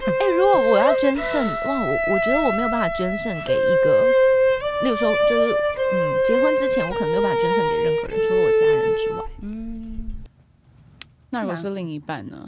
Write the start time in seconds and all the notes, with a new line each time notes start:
0.00 C5
1.17 E5
3.47 C5
4.60 D5
5.76 C5
6.90 A#4
8.10 A4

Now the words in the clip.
哎、如果我要捐肾，哇，我我觉得我没有办法捐肾给一个，例如说，就是嗯，结婚之前我可能没有办法捐肾给任何人，除了我家人之外，那如果是另一半呢？